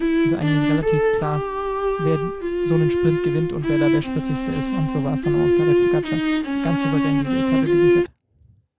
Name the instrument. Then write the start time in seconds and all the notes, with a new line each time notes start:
viola
0.00 E4
0.41 D4
0.82 A4
1.22 G4
2.41 F4
3.63 E4
4.02 C4
5.23 F4
6.03 D#4
6.44 C#4
7.24 C4
7.65 F4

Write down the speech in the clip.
ist eigentlich relativ klar, wer so einen Sprint gewinnt und wer da der spritzigste ist. Und so war es dann auch Tadej Pogacar ganz souverän diese Etappe gesichert.